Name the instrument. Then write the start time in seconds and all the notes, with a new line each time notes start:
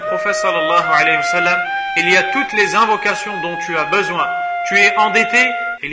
trumpet
0.00 D#5
0.82 F5
1.65 G5
2.48 G#5
4.17 F5